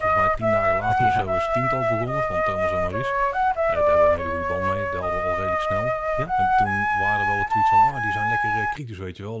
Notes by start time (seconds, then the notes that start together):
0.00 D#5
0.41 E5
0.81 F#5
1.26 E5
2.06 D#5
2.91 C#5
3.32 F#5
3.55 E5
3.75 D5
4.17 C#5
5.01 D#5
6.27 F#5
6.65 G#5
7.49 A5
7.92 G#5